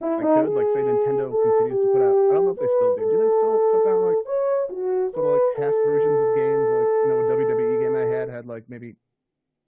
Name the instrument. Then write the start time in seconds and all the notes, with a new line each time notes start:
horn
0.01 E4
0.21 D#4
0.42 G#4
1.30 A4
1.69 G4
2.57 B4
2.97 A4
4.25 C#5
4.69 F#4
5.13 B4
5.55 A4